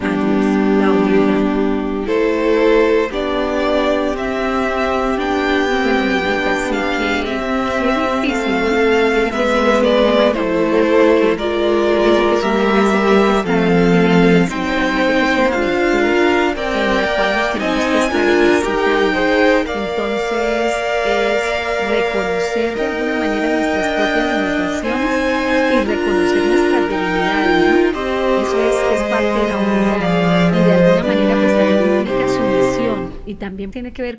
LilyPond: <<
  \new Staff \with { instrumentName = "violin" } { \time 4/4 \tempo 4 = 58 g'2 c''4 d''4 | e''4 g''4. f''8 e''4 | f''4 e''8 d''8 c''4 d''4 | e''4 f''4 g''4 f''4 |
g''4 gis''4 g''4 f''4~ | f''2 g''2 | gis''4 ais''4 g''4 dis''4~ | dis''4 f''8 dis''8 d''4 c''4 | }
  \new Staff \with { instrumentName = "violin" } { \time 4/4 d'2 a'4 g'4~ | g'1 | a'4 b'4 a'4 ais'4~ | ais'4 a'4 c''4. ais'8 |
d''4 dis''8 ais'4 c''8 d''4~ | d''2 dis''2 | c''4 ais'2 c''4~ | c''4 d''8 c''8 b'4 g'4 | }
  \new Staff \with { instrumentName = "viola" } { \time 4/4 b2 e'4 d'4 | c'4 d'8 c'8 d'4 c'4~ | c'4 b4 e'4 f'4 | g'4 c'4 dis'4 f'4 |
ais'4 dis'8 f'8 g'8 gis'8 ais'4~ | ais'1 | dis'4 f'4 dis'8 f'8 g'4 | gis'2 d'8 dis'16 f'16 dis'4 | }
  \new Staff \with { instrumentName = "cello" } { \time 4/4 g2 a4 b4 | c'4 b2 c'4 | a4 gis4 a4 gis4 | g4 f4 c'4 d'4 |
c'8 ais8 c'8 d'8 dis'4 ais4~ | ais2 dis'4 d'4 | c'4 d'4 dis'4 c'8 ais8 | gis8 g8 f4 g4 c4 | }
>>